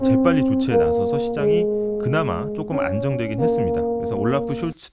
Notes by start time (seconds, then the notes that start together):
0.00 C4
0.70 A#3
1.37 G#3
2.71 C#4
3.38 A#3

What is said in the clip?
재빨리 조치에 나서서 시장이 그나마 조금 안정되긴 했습니다. 그래서 올라프 숄츠